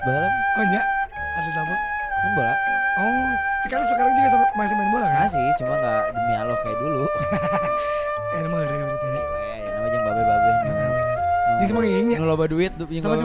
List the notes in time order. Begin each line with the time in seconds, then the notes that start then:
0.00 G5
1.11 G#5
2.09 G5
3.72 F5
3.97 G5
4.51 G#5
5.02 G5
5.31 F5
5.58 D#5
6.13 F5
6.37 D#5
6.63 D5
9.57 D#5
10.09 F5
10.62 D#5
11.15 F5
11.69 A#4